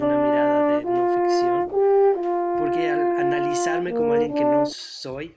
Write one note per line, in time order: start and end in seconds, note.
0.00 0.83 D4
0.83 1.69 F4
1.71 2.14 G4
2.14 3.86 F4
3.87 4.28 A#3
4.28 4.71 D4